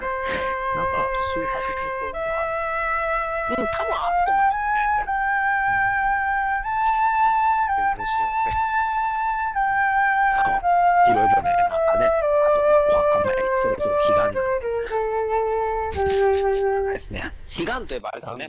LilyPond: \new Staff \with { instrumentName = "flute" } { \time 4/4 \tempo 4 = 113 c''1 | e''2.~ e''8 f''8 | g''8 gis''4 g''2~ g''8~ | g''8 a''2 g''8 a''4~ |
a''2 g''2 | f''4 g''8 f''8 e''4 d''4~ | d''4 c''4 d''4 c''8 ais'8 | a'2 g'2 | }